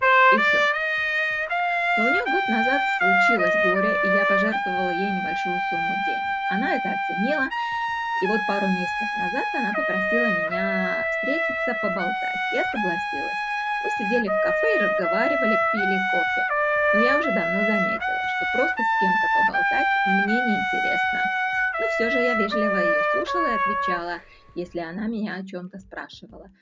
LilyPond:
\new Staff \with { instrumentName = "trumpet" } { \time 4/4 \tempo 4 = 80 c''8 d''8 dis''4 f''4 g''4 | f''8 dis''8 d''4 g''2~ | g''2 ais''4 gis''4~ | gis''4 dis''4 e''2 |
fis''4 gis''2 dis''4 | e''4 fis''4 d''4 e''4 | fis''4 a''4 g''4 fis''4~ | fis''4 e''4 d''4 cis''4 | }